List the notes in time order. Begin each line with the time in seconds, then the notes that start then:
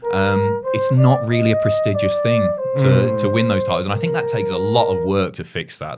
0.02 A#4
0.63 C5
0.97 D5
1.30 D#5
1.94 D5
2.57 C5
3.89 A#4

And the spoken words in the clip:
Um, it's not really a prestigious thing to, to win those titles. And I think that takes a lot of work to fix that.